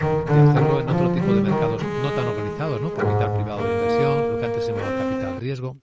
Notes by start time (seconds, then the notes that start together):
0.01 D#3
0.28 D3
0.60 D#3
0.91 F3
1.20 G3
1.50 D#3
1.81 G#3
3.02 G#2
3.58 A#3
4.81 C4